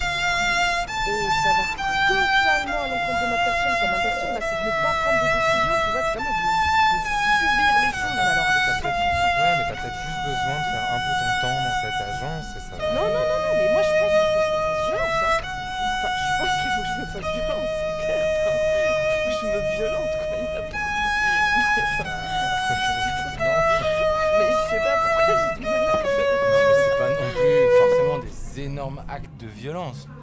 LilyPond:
\new Staff \with { instrumentName = "violin" } { \time 4/4 \tempo 4 = 68 f''4 a''4 g''4 f''4~ | f''4 e''2 a''4 | gis''4 fis''4 f''4 fis''4~ | fis''2~ fis''8 dis''4.~ |
dis''4 e''8 fis''2 dis''8~ | dis''2.~ dis''8 gis''8~ | gis''4 fis''4. e''8 dis''4 | e''4 dis''8 cis''4. b'4 | }